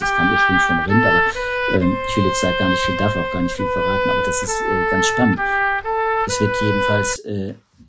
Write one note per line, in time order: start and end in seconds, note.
0.00 0.88 G4
0.88 1.33 A4
1.34 1.79 B4
1.80 3.58 C5
3.58 4.47 B4
4.47 5.36 A4
5.36 5.81 G4
5.84 6.28 A4
6.28 7.16 B4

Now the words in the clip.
Es kam ursprünglich vom Rind, aber ähm, ich will jetzt da gar nicht viel, darf auch gar nicht viel verraten, aber das ist äh, ganz spannend. Es wird jedenfalls äh,